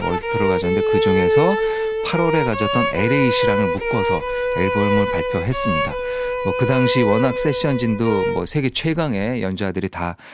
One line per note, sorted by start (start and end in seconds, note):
0.00 0.10 A#4
0.10 0.21 A4
0.21 0.62 A#4
0.62 2.08 A4
2.08 2.51 A#4
2.52 2.93 C#5
2.93 3.78 B4
3.79 4.20 A#4
4.20 5.47 B4
5.51 5.90 C#5
5.90 8.01 B4
8.02 8.44 A#4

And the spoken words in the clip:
월드 투어를 가졌는데 그 중에서 8월에 가졌던 LA 실황을 묶어서 앨범을 발표했습니다. 뭐 그 당시 워낙 세션진도 뭐 세계 최강의 연주자들이 다